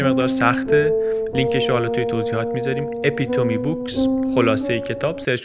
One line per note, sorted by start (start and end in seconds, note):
0.00 0.65 C4
0.67 1.32 A3
1.33 3.27 A#3
3.27 3.92 B3
3.95 4.59 C4
4.59 5.25 C#4